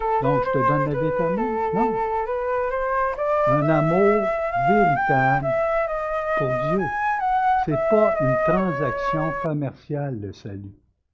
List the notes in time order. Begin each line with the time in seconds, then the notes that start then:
0.00 A4
0.22 B4
0.43 C5
0.92 B4
1.37 A4
2.26 B4
2.70 C5
3.16 D5
3.61 E5
4.51 F5
4.95 G5
5.42 E5
5.87 D#5
6.78 G#5
7.19 F#5
7.70 E5
8.15 D#5
8.57 C#5